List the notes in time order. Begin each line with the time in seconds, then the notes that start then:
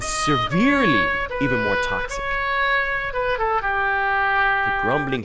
0.00 D#5
0.50 C#5
1.29 B4
2.09 C#5
3.13 B4
3.38 A4
3.61 G4